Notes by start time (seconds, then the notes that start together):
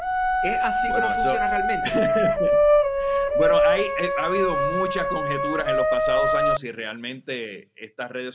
0.00 F#5
1.88 E5
2.36 D5
2.82 C#5
3.29 D5
3.76 C#5
5.63 D#5